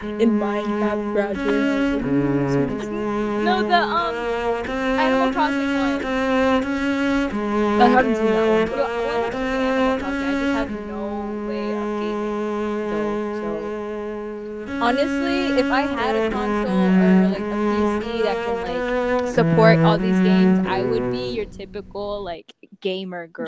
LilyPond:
\new Staff \with { instrumentName = "cello" } { \time 4/4 \tempo 4 = 90 gis2 cis'4 cis4 | gis2 ais4 c'4 | cis'4 c'4 cis'4 gis4 | a4 ais4 c'4 cis'4 |
gis1~ | gis2 cis'2 | a8 gis8 fis4 gis4 ais4 | b4 e4 fis4 b,4 | }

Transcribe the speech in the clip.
in Minecraft graduating, like, are you serious? No, the um Animal Crossing one. I haven't seen that one, but Yo, I want to play Animal Crossing. I just have no way of gaming though. So honestly, if I had a console or like a PC that can like support all these games, I would be your typical like gamer girl.